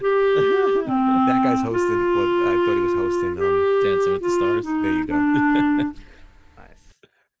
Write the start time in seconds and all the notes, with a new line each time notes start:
0.00 G4
0.84 C4
1.70 F4
3.36 G4
4.19 F4
4.62 D#4
5.07 D4